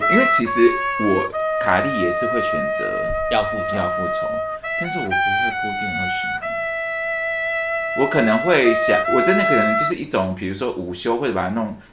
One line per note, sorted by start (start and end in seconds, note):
0.00 0.43 E5
0.45 1.32 C#5
1.32 4.62 D#5
4.62 4.84 E5
4.84 5.07 F#5
5.10 5.51 G5
5.51 6.40 F#5
6.41 8.62 E5
8.63 9.04 D#5
9.04 9.91 E5